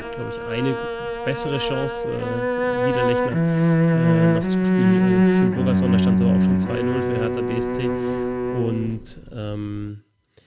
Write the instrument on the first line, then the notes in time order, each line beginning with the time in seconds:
cello
0.00 A#3
2.20 B3
3.32 E3
4.41 F#3
5.55 F#2
6.65 B2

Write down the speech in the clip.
glaube ich, eine bessere Chance. Äh, Niederlechner äh, nach Zuspiel äh, Finn Burgerson, da stand es aber auch schon 2-0 für Hertha BSC. Und ähm,